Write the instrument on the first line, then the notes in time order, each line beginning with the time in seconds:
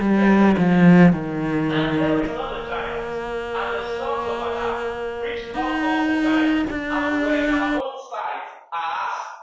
cello
0.00 G3
0.57 F3
1.12 D#3
2.25 A#3
5.54 D#4
6.70 D4